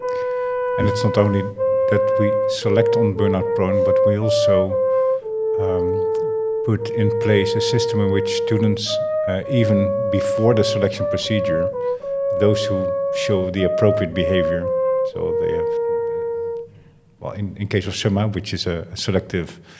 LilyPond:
\new Staff \with { instrumentName = "horn" } { \time 4/4 \tempo 4 = 115 b'2. c''4~ | c''4 ais'4 a'8 ais'8 c''4 | d''4 c''4 a'2~ | a'4 ais'2.~ |
ais'4 dis''4 cis''2~ | cis''4 d''8 cis''4 b'8 cis''4~ | cis''2 dis''4 cis''4 | c''4 ais'2. | }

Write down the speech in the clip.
And it's not only that we select on burnout prone, but we also um, put in place a system in which students, uh, even before the selection procedure, those who show the appropriate behavior, so they have, uh, well, in, in case of SUMMA, which is a, selective